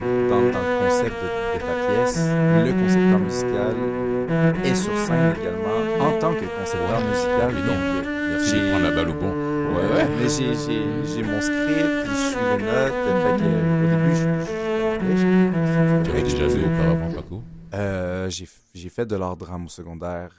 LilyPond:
\new Staff \with { instrumentName = "cello" } { \time 4/4 \tempo 4 = 112 b,4 b4 ais4 b4 | e4 fis4 b,2 | e8 fis8 gis8 e8 a2 | ais4 b4 cis'4 d'4~ |
d'4 d2.~ | d4 d'4. cis'8 b8 a8 | b4 e2 a4 | fis4 e4 b,4 e4 | }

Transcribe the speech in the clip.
dans, dans le concept de, de ta pièce, le concepteur musical est sur scène également en tant que concepteur Ouais, musical. venir, Donc, ouais. euh, Merci j'ai- de prendre la balle au bon. ouais, Ouais, ouais. mais j'ai j'ai Mhm. j'ai mon script, je suis les notes. Fait que Mhm. euh, au début, je, je- je demandais, je suis comme, là, c'est tu Tu correct? avais déjà joué auparavant, Paco? Euh, j'ai j'ai fait de l'art drame au secondaire.